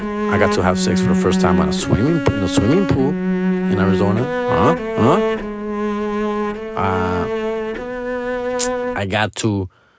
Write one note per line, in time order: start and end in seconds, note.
0.00 0.58 G#3
0.58 1.78 F#3
1.81 2.98 C#4
2.98 4.18 F#3
4.19 4.77 B3
4.77 5.37 A3
5.40 6.55 G#3
6.55 7.75 A3
7.77 8.97 B3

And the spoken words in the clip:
I got to have sex for the first time on a swimming in a swimming pool in Arizona. Huh? Huh? Uh, I got to